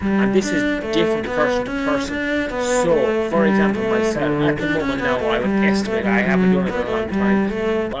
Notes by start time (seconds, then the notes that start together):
0.00 G3
0.43 D4
0.81 A3
1.27 B3
1.66 C#4
2.08 D4
2.50 B3
2.89 A3
3.34 G3
3.74 A3
4.15 D3
4.59 D4
4.80 C#4
4.99 B3
5.19 A3
5.43 G3
5.85 A3
6.03 G3
6.25 F#3
6.69 B3
6.86 A3
7.11 G3
7.49 A3